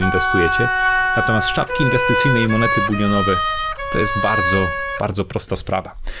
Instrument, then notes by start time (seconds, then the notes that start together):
oboe
0.00 F#4
1.69 B4
2.48 C#5
2.91 D#5
3.77 C#5